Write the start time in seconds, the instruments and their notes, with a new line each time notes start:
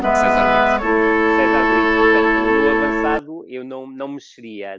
0.00 bassoon G#3, clarinet B3, oboe B4, flute E5
0.77 bassoon A3, clarinet E4, oboe A4, flute C#5